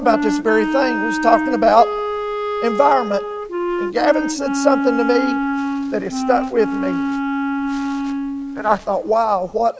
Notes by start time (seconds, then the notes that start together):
0.00 D4
0.42 D#4
1.73 G#4
3.49 F4
3.92 D#4
4.35 C#4
6.07 C4
6.52 C#4